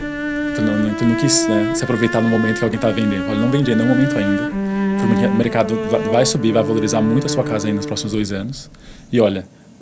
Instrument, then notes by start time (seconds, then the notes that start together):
cello
0.00 D4
0.88 E4
1.79 F4
2.74 C#4
3.62 D4
4.51 G3
5.44 A3
6.34 D3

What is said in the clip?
Então, não, então não quis né, se aproveitar no momento que alguém está vendendo. Ele falou, não vende não é momento ainda. O mercado vai subir, vai valorizar muito a sua casa ainda nos próximos dois anos. E olha,